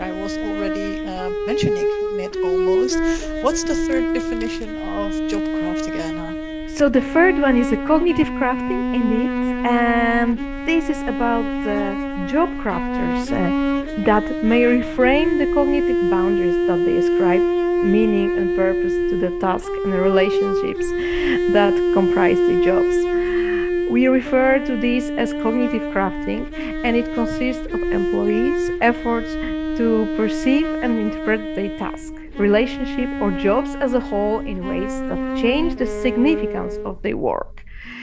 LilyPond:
\new Staff \with { instrumentName = "viola" } { \time 4/4 \tempo 4 = 52 dis'4 gis'4 fis'8 e'16 dis'16 e'4 | dis'2 cis'4 b4~ | b4 cis'2 b8 cis'8 | dis'4 f'2.~ |
f'4 g'4 f'2~ | f'4 d'2 dis'4 | f'4 dis'2. | cis'2 c'4 gis4 | }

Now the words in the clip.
I was already uh, mentioning it almost. What's the third definition of job crafting, Anna? So the third one is a cognitive crafting, indeed, and this is about uh, job crafters uh, that may reframe the cognitive boundaries that they ascribe meaning and purpose to the task and the relationships that comprise the jobs. We refer to this as cognitive crafting, and it consists of employees' efforts to perceive and interpret their task, relationship, or jobs as a whole in ways that change the significance of their work.